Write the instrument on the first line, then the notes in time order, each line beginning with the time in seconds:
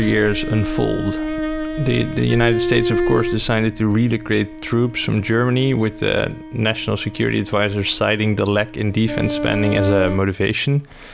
viola
0.00 D#4
2.26 F4
3.39 D#4
9.06 D4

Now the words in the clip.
years unfold? The, the United States, of course, decided to relocate troops from Germany, with the National Security Advisor citing the lack in defense spending as a motivation.